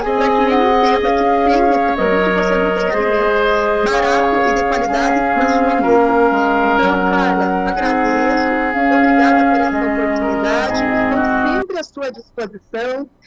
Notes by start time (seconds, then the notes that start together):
0.00 C4 G#4 D#5 G#5
0.49 F#5
1.01 C#4 F5
1.51 C#5
1.96 F#3 A#4 D#5
2.92 G#3 G#4 C5
3.88 C#3 C#5 F5
4.87 C#4 G#4
5.34 C4
5.82 A#3 A#4
6.30 G#3
6.81 F#3 F#5
7.75 C4 D#4 G#4
8.72 C#4 F5
9.71 G#3 D#5
10.21 A#4
10.67 G#2 C4 G#4
11.16 F#4